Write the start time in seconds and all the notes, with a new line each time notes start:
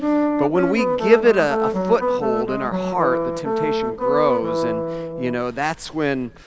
0.00 D4
0.53 C#4
0.75 B3
0.98 A3
1.23 G#3
1.48 A3
1.73 F#3
1.99 B3
2.20 A3
2.46 G#3
2.70 F#3
2.96 E3
3.43 A3
3.98 B3
4.41 E3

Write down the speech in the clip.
But when we give it a, a, foothold in our heart, the temptation grows. And, you know, that's when